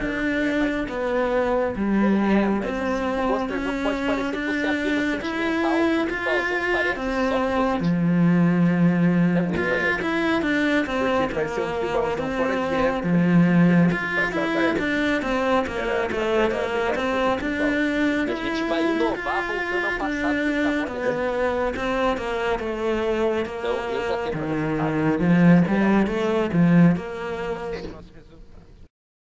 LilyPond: \new Staff \with { instrumentName = "cello" } { \time 4/4 \tempo 4 = 69 d'4 b4 g4 c'4 | cis'4 d'4 e'4 f'4 | c'4 f2 f'8 e'8 | d'8 c'8 ais4 c'4 f4 |
f'8 e'8 d'8 c'8 ais8 a8 ais8 c'8 | d'4 e'4 f'4 d'4 | b4 c'8 ais8 a4 ais4 | dis4 f8 g8 a8 f8 ais4 | }